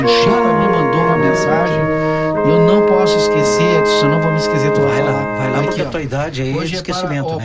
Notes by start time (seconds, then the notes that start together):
0.00 A#3 F4 A#4 C#5
0.62 G#3
1.18 F#3 D#4
1.78 D#3
2.33 G#3 G#4 C5